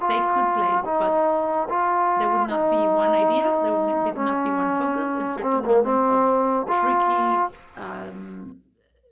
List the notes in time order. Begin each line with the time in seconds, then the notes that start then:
0.00 F4
0.84 D#4
1.69 F4
2.49 D#4
4.14 C#4
5.42 C4
5.65 A#3
5.83 C4
6.68 F4